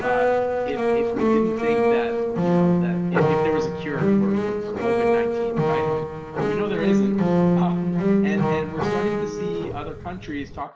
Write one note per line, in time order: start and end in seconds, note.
0.00 0.76 B3
0.76 1.16 A#3
1.19 1.57 A3
1.57 2.36 A#3
2.36 3.16 F3
3.19 3.99 D#3
3.99 4.35 G3
4.35 4.75 G#3
4.80 5.57 A#3
5.57 6.37 D#3
6.40 6.79 G#3
6.79 7.19 G3
7.19 7.99 F3
7.99 8.39 G3
8.39 8.79 D#3
8.82 9.62 G#3